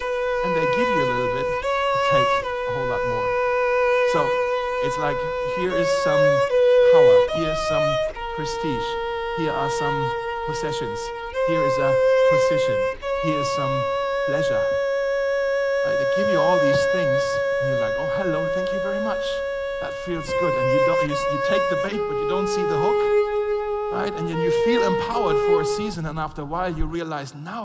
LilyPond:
\new Staff \with { instrumentName = "violin" } { \time 4/4 \tempo 4 = 74 b'2 cis''4 b'4~ | b'2. cis''4 | b'4 dis''4 ais'2~ | ais'2 c''2 |
cis''1~ | cis''1~ | cis''4 c''4 cis''4 gis'4~ | gis'2 ais'4 gis'4 | }